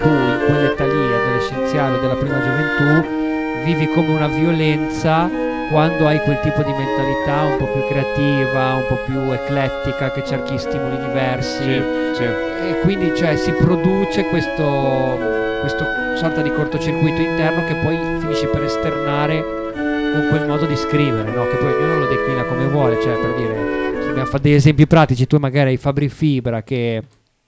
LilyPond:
<<
  \new Staff \with { instrumentName = "oboe" } { \time 4/4 \tempo 4 = 79 ais'8 c''8 d''4 dis''4 f''4 | g''2. gis''4~ | gis''8. ais''4~ ais''16 gis''2 | f''2 fis''2~ |
fis''2 gis''2 | fis''2 gis''2 | e''2 fis''4 e''4 | d''2 cis''4 b'8 cis''16 d''16 | }
  \new Staff \with { instrumentName = "horn" } { \time 4/4 f'4 ais'4 c''4 ais'4~ | ais'2. b'8 cis''8 | dis''4 cis''4 c''2 | cis''2.~ cis''8 b'8~ |
b'8 ais'8 b'2 cis''4~ | cis''4 b'2. | cis''2 a'2 | b'2 a'2 | }
  \new Staff \with { instrumentName = "cello" } { \time 4/4 d'4 g'2 f'4 | dis'1 | gis'4. g'8 gis'2~ | gis'2 cis'4 dis'4 |
e'4 fis'4 e'2~ | e'4 dis'4 e'2~ | e'2 d'4 e'4 | fis'4 e'2 fis'8 d'8 | }
  \new Staff \with { instrumentName = "tuba" } { \time 4/4 ais8 a8 g4 c'4 d'4 | dis'2. b8 ais8 | gis4 dis'4 gis2 | cis'4. b8 ais4 b4 |
cis'4 dis'4 e'8 dis'8 cis'8 b8 | a4 b4 e2 | a2 d'4 cis'4 | b8 a8 gis8 e8 a8 b8 d'8 b8 | }
>>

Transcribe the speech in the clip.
tu in quell'età lì, adolescenziale o della prima gioventù, vivi come una violenza quando hai quel tipo di mentalità un po' più creativa, un po' più eclettica, che cerchi stimoli diversi. Sì, sì. E quindi cioè, si produce questo, questo sorta di cortocircuito interno che poi finisci per esternare con quel modo di scrivere, no? che poi ognuno lo declina come vuole, cioè per dire, se dobbiamo fare degli esempi pratici, tu magari hai Fabri Fibra che